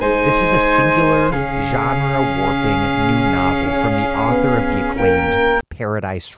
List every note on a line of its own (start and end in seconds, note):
0.00 1.32 G#3
0.00 1.30 D#4
0.00 1.32 C5
0.00 1.31 G#5
1.30 3.63 C#3
1.30 5.59 C#4
1.30 4.95 G#4
1.30 4.94 F5
3.63 4.28 C#4
4.28 4.94 B3
4.95 5.61 A#3
4.95 5.61 A#4
4.95 5.61 G5